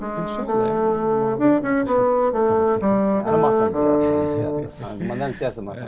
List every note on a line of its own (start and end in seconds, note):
0.00 0.46 G#3
0.46 1.38 A3
1.38 1.61 D4
1.62 1.85 C#4
1.86 2.32 B3
2.32 2.78 A3
2.80 3.23 G3
3.23 3.70 A3
3.71 4.64 D3